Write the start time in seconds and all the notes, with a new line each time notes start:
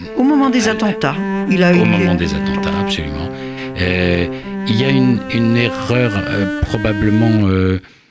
0.04 A3
1.12 G3
1.47 F3
2.22 G3
2.97 C3
4.42 G3
5.16 C4
5.91 D4
6.67 D#4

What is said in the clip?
Au moment des attentats. Il a au moment des attentats, absolument. Il y a une, erreur euh, probablement, euh,